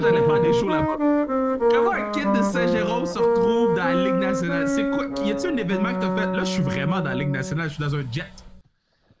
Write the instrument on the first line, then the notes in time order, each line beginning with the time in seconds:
bassoon
0.00 A#3
0.66 D#4
0.97 D4
1.27 C4
1.58 A#3
1.91 G#3
2.22 G3
2.52 F3
3.16 A#3
3.81 C4
4.46 C#4
5.09 C#3
5.69 F#3